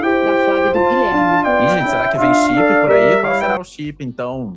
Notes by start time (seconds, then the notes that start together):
0.00 E4 G4 C5 G5
0.74 F4 A5
1.11 D4 F5
1.43 B3 D5 G5
1.78 C#4 E4 E5
2.17 D4 F4 F5
2.52 A4 D5
2.86 G3 A#4 E5
3.22 E4 C#5 F5
3.41 B4 G5